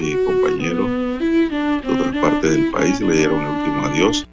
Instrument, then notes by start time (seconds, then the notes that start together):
viola
0.00 F#4
0.59 B3
1.20 E4
1.50 D4
1.83 C4
2.12 D4
2.44 E4
2.75 C#4
3.01 D4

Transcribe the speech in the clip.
y compañeros de otras partes del país le dieron el último adiós